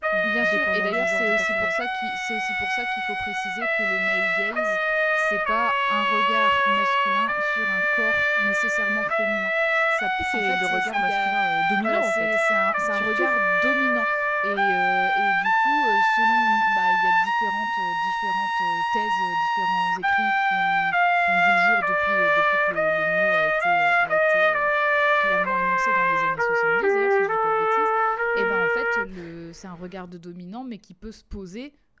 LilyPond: \new Staff \with { instrumentName = "trumpet" } { \time 4/4 \tempo 4 = 66 dis''4 e''4 fis''2 | e''4 dis''4 cis''2 | d''2 e''4 fis''4 | g''4 e''4 d''2 |
g''4 a''2 ais''4~ | ais''2 g''4 f''4 | d''4 dis''4 f''8 dis''8 d''4 | c''4 ais'8 g'8 a'4 ais'4 | }